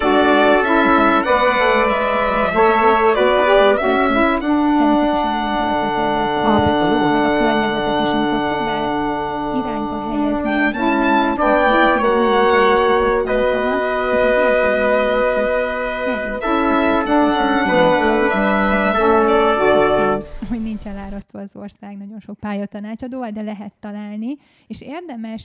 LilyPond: <<
  \new Staff \with { instrumentName = "violin" } { \time 4/4 \tempo 4 = 95 d''4 e''4 fis''4 e''4~ | e''4 d''4 e''4 fis''4~ | fis''1~ | fis''1~ |
fis''8 g''8 a''4 g''4 fis''4~ | fis''4 dis''2.~ | dis''2 e''4 fis''4~ | fis''4 e''4. d''4. | }
  \new Staff \with { instrumentName = "trumpet" } { \time 4/4 a'2 d''2 | cis''4 b'4 a'2~ | a'1~ | a'1~ |
a'2 d''4 cis''4~ | cis''4 b'2.~ | b'2 a'2 | b'2 a'2 | }
  \new Staff \with { instrumentName = "saxophone" } { \time 4/4 fis'4 e'4 b'2 | a'4 fis'8 g'8 fis'8 e'8 d'4~ | d'1~ | d'1~ |
d'4 e'4 d'8 e'8 fis'4~ | fis'1~ | fis'2 e'4 d'4~ | d'2 cis'4 fis'4 | }
  \new Staff \with { instrumentName = "bassoon" } { \time 4/4 d'4 cis'4 b8 a8 gis4 | a4 b4 cis'4 d'4~ | d'4 d2.~ | d1 |
d'4 cis'4 b4 ais4~ | ais4 b2.~ | b2 cis'4 d'8 cis'8 | b8 a8 g4 a4 d4 | }
>>